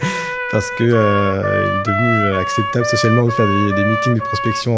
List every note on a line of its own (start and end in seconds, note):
0.00 0.90 B4
0.91 1.38 C#5
1.41 1.85 D5
1.85 2.31 E5
2.31 2.78 C#5
2.79 3.25 D5
3.27 3.69 C#5
3.69 4.16 D5
4.19 4.65 C#5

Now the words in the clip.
parce que euh, il est devenu acceptable socialement de faire des, des meetings de prospection